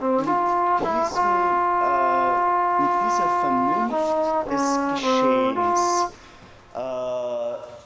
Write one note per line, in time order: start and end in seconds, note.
0.00 0.26 C4
0.26 0.81 F4
0.83 1.11 E4
1.14 3.90 F4
3.90 4.45 D#4
4.46 5.01 C#4
5.01 5.55 C4
5.55 6.10 F4